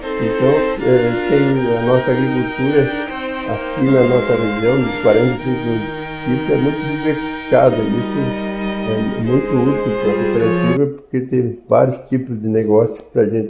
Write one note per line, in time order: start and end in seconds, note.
0.00 0.79 C4
0.00 0.77 D#4
0.00 0.78 A4
0.00 0.78 C5
0.77 1.55 D4
0.77 1.54 F4
0.77 3.08 A#4
0.77 1.55 F5
1.55 4.63 D#4
1.55 2.70 D#4
1.55 3.85 G5
2.70 3.08 D4
3.08 3.47 C4
3.08 4.62 C5
3.47 3.86 A#3
3.85 4.63 G#3
3.85 5.38 F5
4.62 5.40 A#3
4.62 5.38 D4
4.62 9.24 A#4
5.38 7.71 D#3
5.38 10.00 D#4
5.38 7.69 G5
7.69 9.22 G3
7.69 9.23 D#5
9.22 9.99 G#3
9.22 10.77 G#4
9.22 10.39 C5
10.00 10.39 G3
10.00 10.77 F4
10.39 10.77 F3
10.39 10.77 C#5